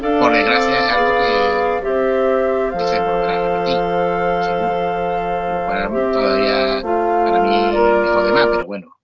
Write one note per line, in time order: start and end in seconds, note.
0.00 0.45 D4
0.00 0.91 A4
0.00 1.81 D5
0.00 1.83 F5
0.45 0.88 C4
0.88 1.79 B3
0.88 1.82 G#4
1.81 2.73 C4
1.81 2.73 G4
1.81 7.72 C5
1.81 2.70 E5
2.70 5.91 F3
2.70 5.91 A4
2.70 5.88 F5
5.88 6.82 C4
5.88 6.82 G4
5.88 6.79 E5
6.82 7.73 A3
6.82 8.63 F4
6.82 7.71 F5
7.71 8.63 A#3
7.71 8.63 A#4
7.71 8.62 D5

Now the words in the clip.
por desgracia, es algo que, que se volverá a repetir, seguro. Lo cual todavía para mí me jode más, pero bueno.